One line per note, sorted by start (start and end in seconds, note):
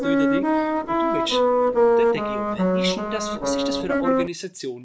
0.00 0.42 C#4
0.42 0.84 D#4
0.87 1.29 E4
1.29 1.72 B3
1.74 2.14 A#3
2.14 2.57 G#3
2.57 2.96 F#3
2.96 3.38 G#3
3.40 3.83 C#3
3.88 4.02 C#4
4.02 4.24 C4